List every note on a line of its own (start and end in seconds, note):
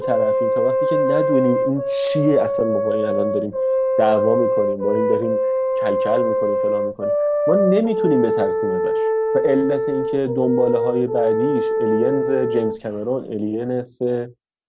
0.00 1.74 C5
1.75 3.49 C#5
3.52 4.79 C5
4.79 5.21 B4
5.21 6.95 C5
6.99 7.84 D5
7.84 10.23 A4
10.25 11.07 A#4
11.07 12.81 A4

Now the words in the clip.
طرفیم تا وقتی که ندونیم این چیه اصلا ما با این الان داریم دعوا می‌کنیم با این داریم کلکل می‌کنیم فلان می‌کنیم ما نمی‌تونیم بترسیم ازش. و علت اینکه دنباله های بعدیش الینز جیمز کامرون الینس